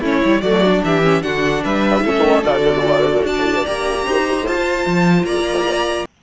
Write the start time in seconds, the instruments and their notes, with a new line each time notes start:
0.00 cello A3, viola C#4, violin E4 C#5
0.24 cello G3, viola E4
0.41 cello F#3, viola A3, violin F#4 D5
0.64 viola D4
0.83 cello E3, violin G4 E5
1.02 viola C#4
1.21 cello D3, viola D4, violin F#4 F#5
1.63 cello G3, violin B4 E5
2.04 cello A3, viola C#4, violin A4
2.43 cello D3, viola F#4, violin D5
3.22 cello D4, violin D5 A5
3.65 cello A#3, viola G4, violin A#5
4.05 cello D#4, violin C5
4.46 cello F4, viola F4, violin A5
4.86 cello F3
5.23 cello A#3, violin D5 A#5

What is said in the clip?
嗯，怎么说？但是呢，我儿子他也不也不听，就是现在